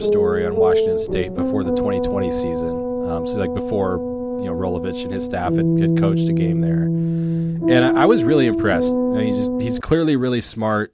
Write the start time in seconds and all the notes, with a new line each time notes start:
0.00 G#3
0.54 A3
1.09 F#3
1.36 C4
1.64 B3
5.44 E3
7.61 E4
8.71 B3